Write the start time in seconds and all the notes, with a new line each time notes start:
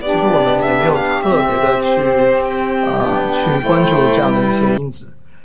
0.00 B3 D4 G4 D5
0.60 E5
0.95 F5
1.21 C4 E5
1.83 C5
2.44 G5
3.00 B3 D4
3.60 A3 E4 C5
4.20 G3 B4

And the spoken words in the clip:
其实我们也没有特别的去呃去关注这样的一些因子